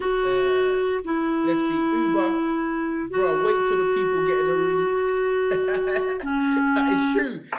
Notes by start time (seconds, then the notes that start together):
0.00 F#4
1.04 E4
3.09 F#4
6.21 C#4